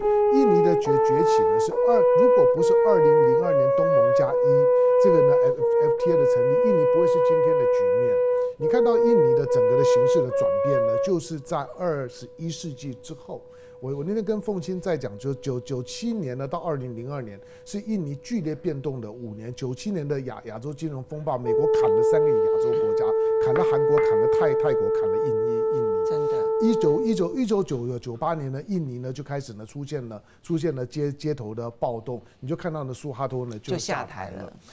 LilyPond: \new Staff \with { instrumentName = "horn" } { \time 4/4 \tempo 4 = 70 gis'4 a'4 b'4 ais'4 | cis''4 b'4. ais'8 b'4~ | b'2 ais'4 b'4 | cis''4 b'2.~ |
b'1~ | b'1~ | b'4 a'2.~ | a'1 | }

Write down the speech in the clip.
印尼的崛崛起呢，是二，如果不是二零零二年东盟加一 这个呢 F F T A 的成立，印尼不会是今天的局面。你看到印尼的整个的形势的转变呢，就是在二十一世纪之后。我我那天跟凤清在讲，就九九七年呢到二零零二年是印尼剧烈变动的五年。九七年的亚亚洲金融风暴，美国砍了三个亚洲国家，砍了韩国，砍了泰泰国，砍了印尼印尼。真的。一九一九一九九九八年呢，印尼呢就开始呢出现了出现了街街头的暴动，你就看到呢苏哈托呢就下台了。